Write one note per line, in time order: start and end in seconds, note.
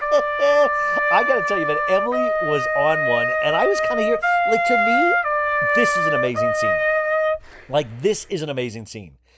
0.00 2.11 D5
2.11 4.22 D#5
4.22 5.23 F5
5.23 6.29 D5
6.34 7.39 D#5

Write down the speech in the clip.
I got to tell you, man, Emily was on one, and I was kind of here. Like, to me, this is an amazing scene. Like, this is an amazing scene.